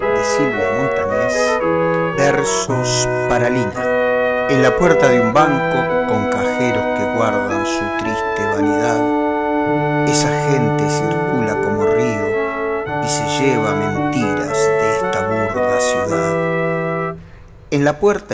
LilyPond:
<<
  \new Staff \with { instrumentName = "trumpet" } { \time 4/4 \tempo 4 = 112 e''2 dis''4 cis''4~ | cis''4 b'2 dis''4~ | dis''4 e''4 g''4 fis''4~ | fis''2 gis''4 a''4 |
fis''1~ | fis''2 e''2 | fis''2. e''4 | fis''8 e''8 dis''4 e''2 | }
  \new Staff \with { instrumentName = "horn" } { \time 4/4 b'4 cis''4. b'4. | ais'4 fis'2 b'4~ | b'1~ | b'2. a'4~ |
a'1~ | a'1~ | a'2~ a'8 b'8 cis''4~ | cis''4 b'2. | }
  \new Staff \with { instrumentName = "trombone" } { \time 4/4 gis'4 fis'4. gis'16 a'16 gis'4 | fis'8 e'8 dis'2 fis'4~ | fis'4 b4 e'2 | dis'2 e'2 |
d'1~ | d'2. cis'4 | d'4. e'8 fis'8 gis'8 a'4~ | a'4 fis'4 g'2 | }
  \new Staff \with { instrumentName = "tuba" } { \time 4/4 gis4 ais4 b4 e4 | fis4 b,2 b4~ | b8 a8 g8 fis8 e4 b4~ | b2 e'4 cis'4 |
d'2 d2~ | d8 e8 fis8 g8 a2 | d2 d'4 a4 | fis4 b4 e2 | }
>>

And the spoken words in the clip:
de Silvia Montañés Versos para Lina. En la puerta de un banco, con cajeros que guardan su triste vanidad, esa gente circula como río y se lleva mentiras de esta burda ciudad. En la puerta